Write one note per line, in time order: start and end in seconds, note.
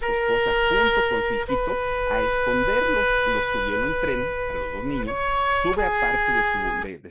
0.01 1.46 A#4
1.48 5.06 B4
5.06 5.76 C#5
5.76 6.85 G#4